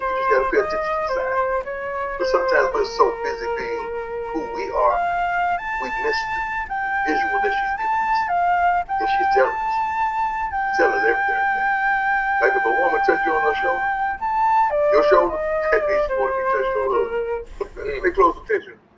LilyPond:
\new Staff \with { instrumentName = "flute" } { \time 4/4 \tempo 4 = 110 c''4 dis''4 c''4 cis''4 | c''4 ais'2.~ | ais'4 f''4~ f''16 a''4.~ a''16~ | a''16 g''2 a''4 f''8.~ |
f''16 g''4 a''2 g''8.~ | g''1~ | g''2 a''4 d''4 | dis''4 d''8 c''4. ais'4 | }